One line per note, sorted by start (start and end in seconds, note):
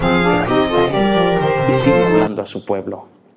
0.00 0.46 F3
0.00 0.22 C4
0.00 0.45 G#4
0.00 0.47 F5
0.22 0.45 D4
0.45 0.92 C4
0.45 0.69 D#4
0.45 0.68 G4
0.45 0.92 D#5
0.68 0.89 F4
0.68 0.91 A4
0.89 1.14 G3
0.89 1.80 G4
0.89 1.84 A#4
0.89 1.38 D5
1.14 1.37 F3
1.39 1.58 D#3
1.39 2.27 C5
1.58 1.81 C3
1.83 2.27 F3
1.83 2.07 F4
1.83 2.27 A4
2.07 2.27 D#4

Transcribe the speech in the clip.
pero ahí está Él y sigue hablando a su pueblo.